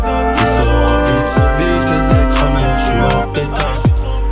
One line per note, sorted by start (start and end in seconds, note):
0.00 0.66 A3
0.00 0.65 C4
0.00 0.65 A4
0.00 0.65 F5
0.65 1.31 B3
0.65 1.29 D4
0.65 2.60 G4
0.65 1.30 D5
1.29 3.24 C4
1.29 2.61 C4
1.29 2.60 E5
2.60 2.94 G#3
2.60 2.93 G#4
2.60 3.25 F5
2.94 3.25 G3
2.94 3.25 A#4